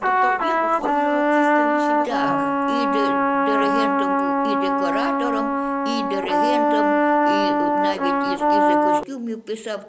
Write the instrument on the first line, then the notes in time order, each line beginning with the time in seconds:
trombone
0.02 F#4
0.40 E4
0.86 D4
2.08 C#4
6.29 D4
7.97 C#4
8.39 D4